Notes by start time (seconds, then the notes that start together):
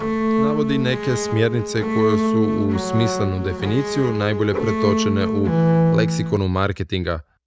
0.00 A3
0.90 G#3
1.81 A3
2.72 F#3
3.64 G#3
4.58 A3
5.46 E3